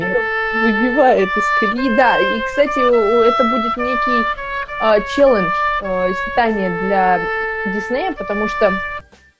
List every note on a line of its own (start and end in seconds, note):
0.00 1.17 A4
1.17 1.75 D5
1.76 2.64 C5
2.65 2.92 D5
2.92 3.78 E5
3.78 4.36 D5
4.36 4.65 C#5
4.67 4.94 D5
4.94 5.23 C#5
5.25 5.83 D5
5.83 6.41 C#5
6.42 8.16 A4
8.16 9.01 D5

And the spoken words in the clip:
выбивает из колеи. Да, и, кстати, это будет некий э, челлендж, э, испытание для Диснея, потому что